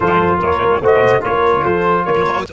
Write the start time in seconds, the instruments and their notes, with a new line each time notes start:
0.00 tuba F3, trombone F4, horn A4, trumpet C5
0.38 tuba A#3, horn A#4, trumpet C#5
0.81 tuba A3, trombone F#4, horn C5, trumpet D#5
1.21 tuba A#3, trombone F4, horn A#4, trumpet C#5
1.63 tuba F3, horn A4, trumpet C5
2.04 tuba A#3, horn A#4, trumpet C#5